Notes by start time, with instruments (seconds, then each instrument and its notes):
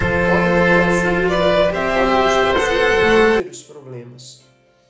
0.00 double bass F3, cello F4, oboe A4, violin C5
1.28 oboe B4, violin D5
1.69 double bass C4, cello G4, oboe C5, violin E5
2.55 double bass B3, cello A4, violin F#5
3.02 double bass A3